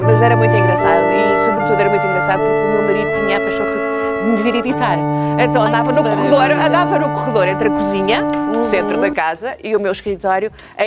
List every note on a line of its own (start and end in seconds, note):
0.00 0.78 A#2
0.00 3.12 D4
0.00 0.79 F4
0.00 0.77 D5
0.77 1.55 G3
0.77 1.56 A#4
0.77 1.55 E5
1.55 2.33 D3
1.55 9.13 A4
1.55 2.34 F5
2.34 4.67 A3
2.34 4.67 E5
3.12 4.68 C#4
4.67 7.59 D3
4.67 9.13 D4
4.67 9.13 F#5
7.60 9.13 D4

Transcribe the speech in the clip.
Mas era muito engraçado e, sobretudo, era muito engraçado porque o meu marido tinha a paixão de me vir editar. Então andava que no corredor. Uhum. andava no corredor entre a cozinha, o centro da casa, e o meu escritório a